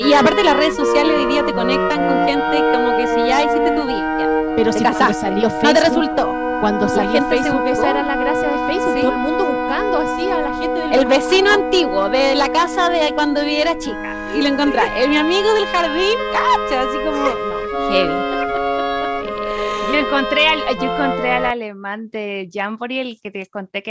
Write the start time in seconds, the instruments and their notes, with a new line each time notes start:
0.00 bassoon G#3, clarinet G#4, oboe B4, flute D#5
0.37 clarinet F#4
0.74 bassoon A#3, clarinet F4, oboe A#4, flute D5
1.15 bassoon G#3
1.52 bassoon F#3, clarinet F#4, flute D#5
1.92 bassoon F3, clarinet D4, flute F5
2.31 bassoon D#3, clarinet D#4, flute F#5
3.06 bassoon A#3, flute F5
3.48 clarinet D4
3.85 bassoon D#3, clarinet D#4, flute G5
4.44 flute F#5
5.39 bassoon D#4
6.14 bassoon B3, oboe B4
13.83 bassoon G#3, flute G#5
14.60 oboe C5
16.15 clarinet G#4, flute D#5
17.67 bassoon C#4, oboe C#5, flute F5
18.07 oboe C5
18.47 bassoon C#3, oboe C#5
19.21 bassoon G#3, oboe C5, flute D#5
20.75 bassoon F3, clarinet A4, flute F5
21.16 flute D#5